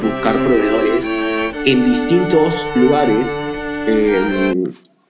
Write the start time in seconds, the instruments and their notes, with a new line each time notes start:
0.00 cello C3, viola C4, violin G4 E5
0.50 cello C4, viola E4
1.02 cello A3, violin C#5 G5
1.51 cello D4, viola D4, violin A4 F#5
2.53 cello D3
3.55 cello D4
4.03 cello A#3, violin A#4 G5
4.30 cello A3, violin C5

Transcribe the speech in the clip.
buscar proveedores en distintos lugares. Em,